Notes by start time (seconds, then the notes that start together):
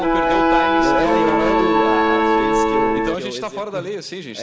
0.00 E4 B4 G#5
1.04 A3 C#5 A5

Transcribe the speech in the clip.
não perder é, o timing, eu, é, eu mando... A, às vezes que eu. Então que a gente está fora da lei, assim, gente.